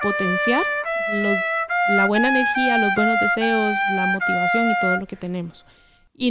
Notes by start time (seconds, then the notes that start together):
0.00 D5
0.84 E5
1.69 F5
2.12 G#5
2.54 G5
2.96 F5
3.40 G5
4.19 F5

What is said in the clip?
potenciar los- la buena energía, los buenos deseos, la motivación y todo lo que tenemos. Y